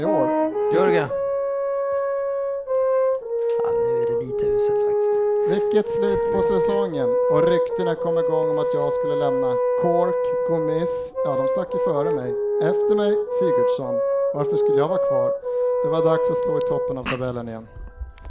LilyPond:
\new Staff \with { instrumentName = "horn" } { \time 4/4 \tempo 4 = 113 dis'4 gis'4 cis''2~ | cis''4 c''4 ais'2 | gis'2. ais'4~ | ais'4 b'4. ais'8 b'4~ |
b'1~ | b'4 c''4 b'8 a'8 gis'4~ | gis'4 b'4 cis''4 gis'4 | cis''4 b'2. | }